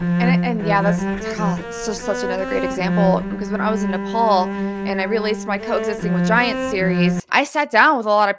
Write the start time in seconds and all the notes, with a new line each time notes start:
0.00 F3
0.61 E3
0.80 F3
0.98 G3
1.19 A3
1.37 F3
1.59 A#3
2.00 B3
2.38 C4
2.78 F3
3.20 G3
5.59 A3
6.01 F3
6.37 C4
6.79 F3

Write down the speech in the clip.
And and yeah, that's ah, it's just such another great example because when I was in Nepal and I released my coexisting with giants series, I sat down with a lot of